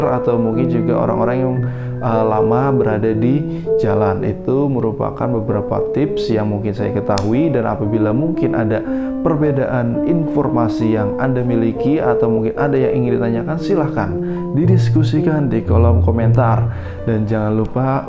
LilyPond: \new Staff \with { instrumentName = "tuba" } { \time 4/4 \tempo 4 = 115 b4 e4 fis4 b,4 | b8 a8 gis8 fis8 e4 a4 | fis4 cis4 cis'8 b8 a8 gis8 | fis4 b4 cis'4 dis'4 |
e'4 c'4 cis'4 d'4 | dis'4 b4 c'8 ais8 a4 | ais8 a8 g8 f8 dis4 f4 | ais,4 f4 f,4 ais,4 | }